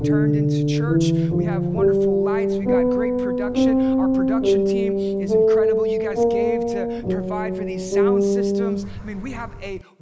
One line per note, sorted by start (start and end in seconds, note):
0.00 0.86 D3
0.86 1.30 E3
1.31 1.75 F3
1.76 2.64 G3
2.65 3.53 B3
3.55 4.42 C4
4.42 5.28 G3
5.28 6.15 A3
6.15 7.03 A#3
7.05 7.91 F#3
7.91 8.79 G3